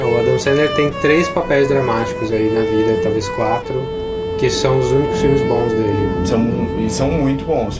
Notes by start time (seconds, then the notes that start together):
0.00 A4
0.45 D5
0.91 C#5
1.41 B4
2.29 A4
3.20 B4
3.63 A4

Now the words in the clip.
O Adam Sandler tem três papéis dramáticos aí na vida, talvez quatro, que são os únicos filmes bons dele. São, e são muito bons.